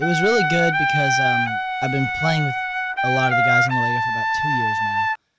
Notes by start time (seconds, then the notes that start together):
0.00 F#5
0.73 G5
1.46 F#5
2.96 G5
3.30 F5
3.69 A5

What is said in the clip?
It was really good because um, I've been playing with a lot of the guys on Luego for about two years now.